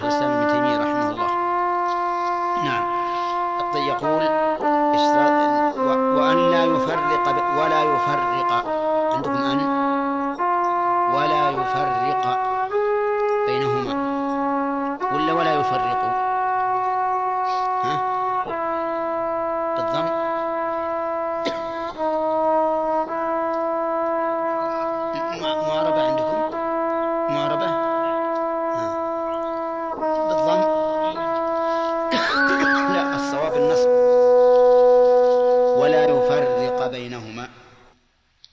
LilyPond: \new Staff \with { instrumentName = "trombone" } { \time 4/4 \tempo 4 = 52 d'4 f'2~ f'8 dis'8 | d'4 c'4 f'4. dis'8 | cis'4 f'4 fis'4 gis'4 | cis'4 fis'2. |
e'2. dis'4 | e'2 dis'4 e'4~ | e'2 dis'4 e'4 | cis'4 b2. | }